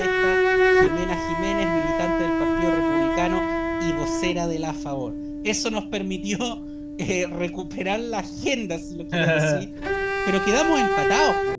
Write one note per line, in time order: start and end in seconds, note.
0.00 0.86 F#4
0.86 4.29 E4
4.29 9.85 D4
9.85 11.55 G4